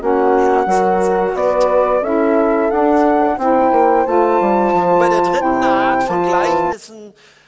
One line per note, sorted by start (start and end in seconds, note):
0.00 0.66 A#3
0.00 0.65 C#4
0.00 0.67 F#4
0.00 1.36 F#5
0.65 1.33 F#3
0.65 2.00 F#4
0.65 1.34 A#4
1.34 2.01 B3
1.34 2.01 B4
1.34 2.03 D5
2.01 2.68 C#4
2.01 2.71 E4
2.01 3.36 A4
2.01 2.70 E5
2.70 3.38 D4
2.70 3.37 F#5
3.37 3.71 C4
3.37 4.05 E4
3.37 6.73 C5
3.37 4.06 G5
3.71 4.05 A#3
4.05 4.40 A3
4.05 5.37 F4
4.05 5.41 A5
4.40 4.73 G3
4.73 5.40 F3
5.37 6.08 C3
5.37 6.05 E4
5.37 6.06 G5
6.06 6.41 F3
6.06 6.73 F4
6.06 6.73 A5
6.41 6.73 E3